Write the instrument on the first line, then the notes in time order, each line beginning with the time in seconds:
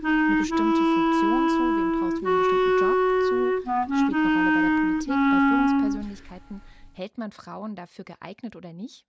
clarinet
0.00 D#4
0.48 E4
2.21 F#4
3.63 B3
3.87 C#4
4.10 D#4
5.05 C#4